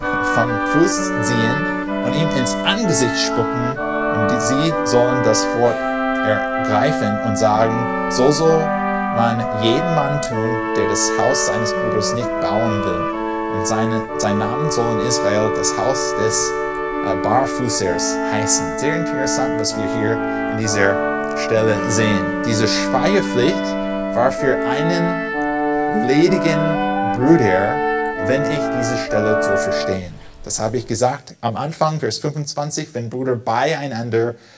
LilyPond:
<<
  \new Staff \with { instrumentName = "flute" } { \time 4/4 \tempo 4 = 64 d''2 e''2 | d''2 e''2 | d''2 e''4 cis''4 | d''4 e''8 d''8 cis''4 d''4~ |
d''2. e''4~ | e''2 d''2~ | d''4 e''2 fis''4 | e''8 fis''16 g''16 fis''4 e''4 d''4 | }
  \new Staff \with { instrumentName = "oboe" } { \time 4/4 fis'8 g'8 a'4 b'4 a'8 e'8 | fis'4 g'2. | a'4 g'4 b'4 a'4~ | a'4 b'4 a'2~ |
a'1~ | a'4. g'8 fis'4 a'4 | b'2 a'2 | b'4 a'4. g'8 fis'4 | }
  \new Staff \with { instrumentName = "clarinet" } { \time 4/4 d'2. cis'4 | a4 d'4 c'2~ | c'4 b2 e'4 | fis'4 e'2 fis'4~ |
fis'2. cis'4 | d'4 cis'4 a4 d'4~ | d'2 cis'4 d'4~ | d'2 cis'4 a4 | }
  \new Staff \with { instrumentName = "bassoon" } { \time 4/4 b4 fis4 g4 a4 | d4 b4 c'2 | fis4 g4 gis4 a4 | gis8 fis8 gis4 a4 d4~ |
d2 d'4 a4~ | a4 a,4 d4 fis4 | g2 a4 d4 | g4 a4 a,4 d4 | }
>>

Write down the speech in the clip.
vom Fuß ziehen und ihm ins Angesicht spucken und sie sollen das Wort ergreifen und sagen, so soll man jeden Mann tun, der das Haus seines Bruders nicht bauen will. Und seine, sein Name soll in Israel das Haus des äh, Barfußers heißen. Sehr interessant, was wir hier in dieser Stelle sehen. Diese Schweigepflicht war für einen ledigen Bruder, wenn ich diese Stelle so verstehe. Das habe ich gesagt am Anfang, Vers 25, wenn Brüder beieinander